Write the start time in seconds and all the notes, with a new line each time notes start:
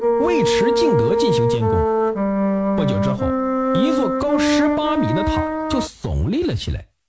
0.00 A#3
1.59 A3
2.14 G3
3.17 C4
4.26 D4
4.82 D#4